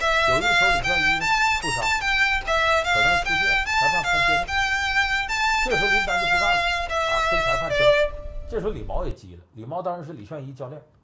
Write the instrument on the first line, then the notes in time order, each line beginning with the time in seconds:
violin
0.00 E5
0.41 F5
0.83 G5
1.20 A5
1.62 A#5
1.82 A5
2.01 G5
2.47 E5
2.84 F5
3.25 G5
3.65 A5
4.03 F5
4.47 G5
5.28 A5
5.70 G5
6.07 F5
6.89 E5
7.69 D5